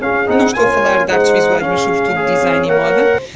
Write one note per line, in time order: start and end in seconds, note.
0.00 0.27 C#4
0.00 0.26 C#4
0.00 0.55 G#4
0.00 0.28 F5
0.26 0.55 C4
0.26 0.53 D#4
0.26 0.53 F#5
0.53 1.09 A#3
0.53 1.08 F4
0.53 1.09 C#5
0.53 1.06 G#5
1.08 1.61 G#3
1.08 1.61 D#4
1.08 1.61 C5
1.08 1.60 F#5
1.60 2.40 C#4
1.60 2.14 C#4
1.60 2.14 G#4
1.60 2.66 F5
2.14 2.68 G#4
2.14 3.18 C#5
2.41 2.66 C4
2.66 3.18 A#3
2.66 3.18 A#4
2.66 3.18 F#5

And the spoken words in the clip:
não estou a falar de artes visuais, mas sobretudo de design e moda.